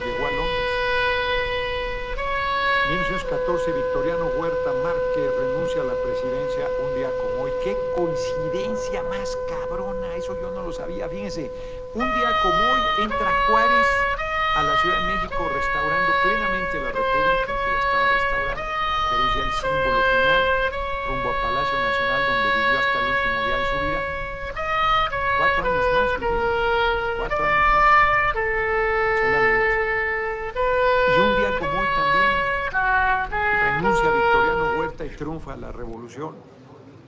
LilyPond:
\new Staff \with { instrumentName = "oboe" } { \time 4/4 \tempo 4 = 55 b'2 cis''4 b'4~ | b'1~ | b'2. dis''4 | cis''4 dis''4 cis''4. c''8 |
cis''4 dis''4 c''4 cis''4~ | cis''2~ cis''8 dis''8 cis''8 b'8 | ais'4 d''4 a'2 | b'4 cis''4 fis'8 gis'8 ais'4 | }